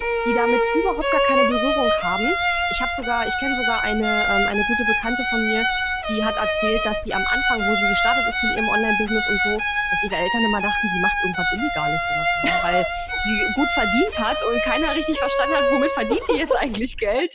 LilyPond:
\new Staff \with { instrumentName = "violin" } { \time 4/4 \tempo 4 = 119 ais'2 cis''4 dis''4 | f''2 fis''2 | f''4 gis''4 fis''2 | dis''2 fis''4 f''4~ |
f''8 fis''8 gis''4 fis''4 gis''4 | ais''4 gis''4. fis''8 f''4~ | f''2 fis''4 f''4 | dis''2 cis''2 | }